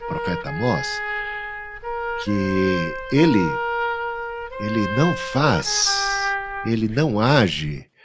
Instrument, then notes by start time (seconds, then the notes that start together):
oboe
0.00 A#4
0.44 G#4
1.83 A#4
2.26 C5
3.16 A#4
4.50 C5
5.40 A#4
5.64 G#4
5.84 G4